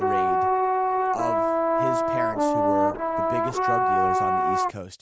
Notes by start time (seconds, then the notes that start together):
0.00 F#4
1.18 E4
2.35 D4
2.94 E4
3.53 F#4